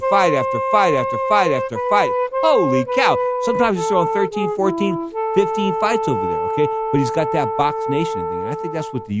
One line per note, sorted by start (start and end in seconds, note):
0.00 1.72 C5
1.72 2.30 B4
2.30 2.85 C5
2.85 3.71 B4
3.72 4.29 A4
4.29 4.57 G#4
4.57 5.11 E4
5.11 9.11 A4